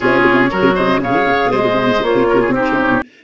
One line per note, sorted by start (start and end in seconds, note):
0.00 0.51 C#4
0.00 0.49 F4
0.00 0.50 G#4
0.00 0.75 C#5
0.50 0.98 F#3
0.50 1.02 F#4
0.50 0.74 A#4
0.74 1.00 C5
0.74 1.01 D#5
0.98 1.49 C#3
0.98 2.04 G#4
0.98 1.51 C#5
0.98 1.54 F5
1.51 2.02 G#3
1.51 2.27 C5
1.51 2.03 D#5
2.02 2.50 A#3
2.02 2.53 F4
2.02 2.54 C#5
2.28 2.40 A#4
2.40 2.53 G#4
2.50 3.00 C4
2.50 3.02 D#4
2.50 3.02 G4
2.50 2.79 C5
2.79 3.02 C#5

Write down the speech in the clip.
They're the ones people want to hear. They're the ones that people will be shouting.